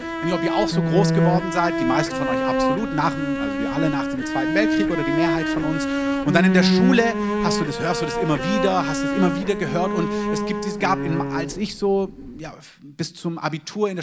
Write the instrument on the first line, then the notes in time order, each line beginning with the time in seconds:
cello
0.00 E4
0.71 E3
1.39 E4
2.09 C4
2.77 C#4
4.19 D#4
4.91 E4
5.38 D#4
5.60 C#4
6.27 F#3
6.96 G#3
7.65 A#3
8.38 C4
8.71 C#4
9.46 G#3
10.79 C#3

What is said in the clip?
Ich weiß nicht, ob ihr auch so groß geworden seid, die meisten von euch absolut, nach, also wir alle nach dem Zweiten Weltkrieg oder die Mehrheit von uns. Und dann in der Schule hast du das, hörst du das immer wieder, hast es immer wieder gehört. Und es gibt, es gab, in, als ich so ja, bis zum Abitur in der